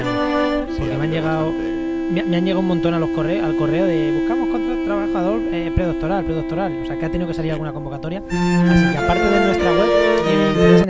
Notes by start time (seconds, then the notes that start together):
0.00 B3 D4 D5 G5
0.64 C4 E4 C5
8.29 F3 F4 A5
8.62 E4 G5
8.96 A3 F4 F5
9.58 A#3 A#4 D5
9.92 A3
10.22 G3 D#4 D#5
10.53 F3 F4 A4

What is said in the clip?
algo. Sí, porque me han llegado- bastante- Me, me han llegado un montón a los correos, al correo de buscamos contra trabajador eh, predoctoral, predoctoral. O sea, que ha tenido que salir Sí. alguna convocatoria. Así Han que aparte de nuestra sí. web, quien le interesen